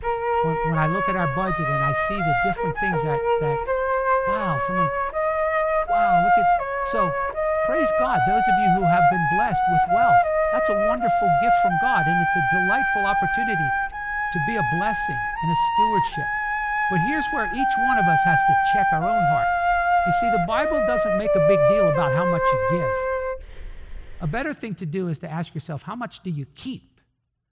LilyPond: \new Staff \with { instrumentName = "flute" } { \time 4/4 \tempo 4 = 82 ais'4 cis''4 dis''4 f''8 ais'16 gis''16 | ais'4 c''4 cis''4 dis''4 | f''4 cis''4 dis''4 fis''4 | f''8 gis''8 fis''8 f''8 dis''4 f''4 |
g''2. gis''4~ | gis''4 ais''4 gis''2 | g''2 f''2 | dis''4 d''4 c''2 | }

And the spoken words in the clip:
When, when I look at our budget and I see the different things that, that Wow, someone, wow, look at, so praise God, those of you who have been blessed with wealth. That's a wonderful gift from God, and it's a delightful opportunity to be a blessing and a stewardship. But here's where each one of us has to check our own hearts. You see, the Bible doesn't make a big deal about how much you give. A better thing to do is to ask yourself, how much do you keep?